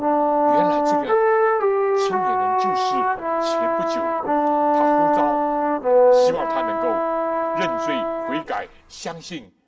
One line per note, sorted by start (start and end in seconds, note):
0.00 1.05 D4
1.08 1.60 A4
1.60 2.12 G4
2.12 3.17 F#4
3.18 4.23 E4
4.25 5.81 D4
5.81 6.34 B3
6.34 8.45 E4